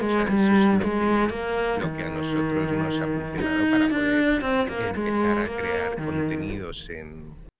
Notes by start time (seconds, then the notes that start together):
0.00 G#3
0.28 G3
0.83 G#3
1.29 A#3
1.82 D#3
3.41 D#4
3.90 D4
4.41 C4
4.68 A#3
4.95 G#3
5.45 A#3
5.97 D#3